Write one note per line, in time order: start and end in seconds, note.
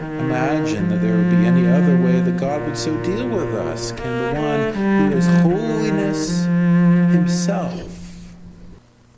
0.00 0.76 D#3
0.78 2.46 F3
2.46 3.98 A#2
3.98 4.36 A#3
4.36 4.73 A3
4.73 5.11 G3
5.12 5.50 F3
5.52 6.27 D#3
6.27 7.78 F3